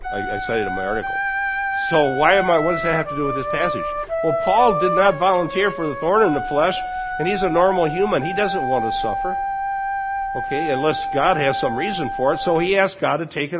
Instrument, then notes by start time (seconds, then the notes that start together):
flute
0.02 F#5
1.01 G5
2.03 F#5
2.53 E5
3.04 D5
4.08 E5
4.58 D5
5.09 C#5
6.12 F#5
8.14 G5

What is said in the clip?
I, I cited in my article. So why am I, what does that have to do with this passage? Well, Paul did not volunteer for the thorn in the flesh, and he's a normal human. He doesn't want to suffer. Okay, unless God has some reason for it, so he asked God to take it